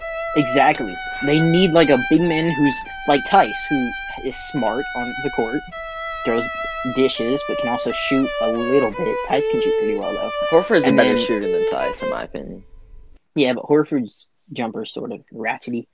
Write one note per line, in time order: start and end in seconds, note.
0.00 0.71 E5
0.72 1.79 F#5
1.79 2.14 G5
2.17 2.84 A5
2.84 4.27 G5
4.30 5.71 F#5
5.71 7.14 E5
7.15 7.86 D5
7.89 8.22 E5
8.22 8.55 D5
8.55 8.91 C#5
8.93 9.29 B4
9.30 10.01 A4
10.01 10.69 D5
10.69 11.41 B4
11.42 11.77 A4
11.78 11.96 B4
11.99 12.17 C5